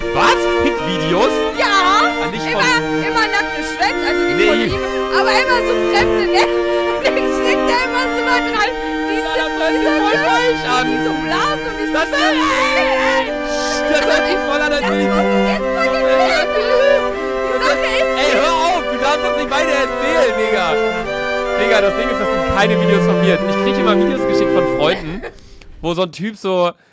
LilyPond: <<
  \new Staff \with { instrumentName = "violin" } { \time 4/4 \tempo 4 = 77 d''4 dis''4 f''4 g''4~ | g''4 f''4 dis''2 | d''4 dis''4 f''4 g''4~ | g''1 |
a''4 g''2 f''4 | e''4 d''4 e''2 | d''4 e''4 f''4 g''8 f''8 | e''4 d''2 c''4 | }
  \new Staff \with { instrumentName = "violin" } { \time 4/4 ais'4. a'8 ais'2~ | ais'2 c''2 | ais'4 g'4 ais'2~ | ais'1 |
c''4 d''2 b'4 | c''4 d''4 c''2 | d''4 c''2 d''4~ | d''8 c''4. b'4 g'4 | }
  \new Staff \with { instrumentName = "viola" } { \time 4/4 f'4 dis'4 d'4 dis'4~ | dis'4 f'4 g'4 f'4~ | f'4 dis'4 d'4 dis'4~ | dis'1~ |
dis'4 d'2 g'4~ | g'1~ | g'2 a'4 g'4~ | g'8 a'16 ais'16 a'4 g'8 f'8 e'4 | }
  \new Staff \with { instrumentName = "cello" } { \time 4/4 ais4 c'4 ais4 dis4 | dis'4 d'4 c'4 a4 | ais4 c'4 ais4 dis'4~ | dis'4 dis2 dis'4 |
c'4 b2 g4 | c'4 b4 c'2 | b4 c'8 b8 a4 b4 | c'4 f4 g4 c4 | }
>>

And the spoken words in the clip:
Was? Fick-Videos? Ja! Ah, nicht von. Immer, immer nackte Schwänze, also nicht Nee. von ihm, aber immer so Fremde, ne? Und dann steckt da immer so Leute rein, die, Ja, so, das hört die, sich so, voll falsch an. die, so blasen und ich so, Das, das hört sich voll an, als will ich so. muss ich jetzt mal so geklärt Die das Sache hört- ist, Ey, hör auf, du darfst das nicht weiter erzählen, Digga. Digga, das Ding ist, das sind keine Videos von mir. Ich kriege immer Videos geschickt von Freunden, wo so ein Typ so,